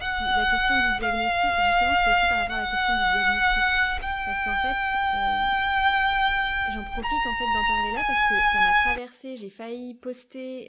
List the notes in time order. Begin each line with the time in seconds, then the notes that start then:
0.00 F#5
1.02 F5
2.49 F#5
4.02 G5
7.02 A#5
7.96 G#5